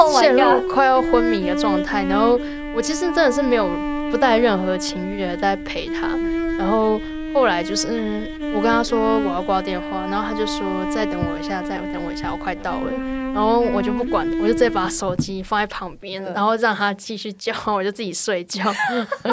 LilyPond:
\new Staff \with { instrumentName = "viola" } { \time 4/4 \tempo 4 = 128 fis'2 e'4 d'4 | cis'4 d'2.~ | d'1~ | d'8 e'2 dis'4.~ |
dis'2 d'4 cis'4 | d'1~ | d'2. c'4~ | c'4 b4 e'2 | }